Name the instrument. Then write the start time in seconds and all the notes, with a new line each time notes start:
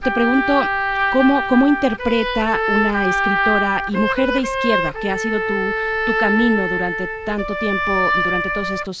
oboe
0.02 G4
1.98 B4
2.45 A4
2.92 G4
3.93 C5
4.15 B4
4.43 C5
4.94 A4
7.37 D5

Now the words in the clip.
te pregunto, ¿cómo, ¿cómo interpreta una escritora y mujer de izquierda, que ha sido tu, camino durante tanto tiempo, durante todos estos